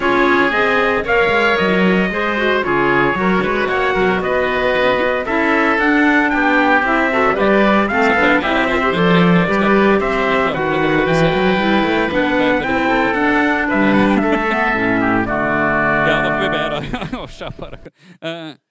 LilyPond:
<<
  \new Staff \with { instrumentName = "trumpet" } { \time 4/4 \tempo 4 = 114 cis''4 dis''4 f''4 dis''4~ | dis''4 cis''2 fis''4 | dis''2 e''4 fis''4 | g''4 e''4 d''4 f''4 |
e''4 d''2 e''4 | fis''4 g''2 fis''4 | g''4 fis''4 e''8 fis''16 g''16 e''4~ | e''4 d''2. | }
  \new Staff \with { instrumentName = "oboe" } { \time 4/4 gis'2 cis''2 | c''4 gis'4 ais'8 b'8 cis''8 ais'8 | b'2 a'2 | g'4. a'8 b'4 a'4 |
g'8 c''4. b'4 c''4 | b'1~ | b'8 a'4. b'4 a'4~ | a'8 g'8 fis'2. | }
  \new Staff \with { instrumentName = "clarinet" } { \time 4/4 f'4 gis'4 ais'2 | gis'8 fis'8 f'4 fis'2~ | fis'2 e'4 d'4~ | d'4 e'8 fis'8 g'4 c'8 d'8 |
e'8 f'16 g'16 a'4 g'2 | fis'2 e'4 d'4 | e'4 d'2~ d'8 b8 | cis'4 a2. | }
  \new Staff \with { instrumentName = "cello" } { \time 4/4 cis'4 c'4 ais8 gis8 fis4 | gis4 cis4 fis8 gis8 ais8 fis8 | b2 cis'4 d'4 | b4 c'4 g4 a8 b8 |
c'4 f4 g4 c'4 | dis4 e8 fis8 g8 a8 b4 | c'4 d'4 g4 a4 | a,4 d2. | }
>>